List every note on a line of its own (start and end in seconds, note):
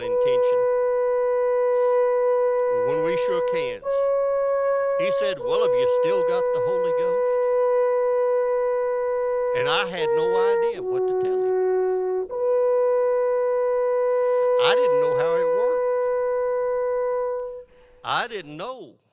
0.00 3.82 B4
3.82 5.36 C#5
5.38 9.97 B4
9.97 10.74 A#4
10.75 12.29 F#4
12.29 17.68 B4